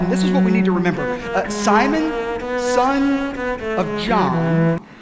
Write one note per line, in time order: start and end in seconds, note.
0.00 0.93 F#3
0.97 1.20 B3
1.20 1.44 A#3
1.46 1.94 G#3
1.95 2.40 A#3
2.40 2.86 B3
2.86 3.34 C#4
3.35 3.59 B3
3.59 3.82 A3
3.82 4.06 G#3
4.09 4.30 F#3
4.30 4.78 E3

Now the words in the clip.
And this is what we need to remember uh, Simon, son of John,